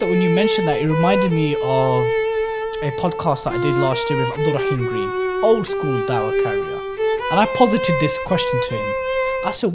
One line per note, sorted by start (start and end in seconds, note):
0.00 0.87 A4
0.89 1.29 B4
1.29 3.47 A4
3.49 3.91 F4
3.91 4.34 A#4
4.36 4.57 A4
4.57 4.78 G4
4.78 5.65 F#4
5.67 6.97 G4
6.97 7.18 A4
7.18 7.40 B4
7.40 8.27 C5
8.28 8.69 B4
8.69 9.55 C5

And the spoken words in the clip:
that when you mentioned that, it reminded me of a podcast that I did last year with Abdul Rahim Green, old school dawah carrier. And I posited this question to him. I said,